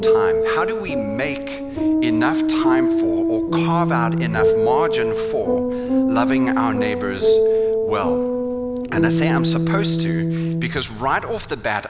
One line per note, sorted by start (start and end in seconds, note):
0.00 0.87 A3
0.88 1.75 C#4
1.75 2.60 D#4
2.60 3.47 E4
3.47 4.34 E3
4.35 5.44 A3
5.45 5.88 B3
5.88 6.74 C4
6.74 7.17 B3
7.19 8.02 A3
8.02 8.89 B3
8.93 10.67 E3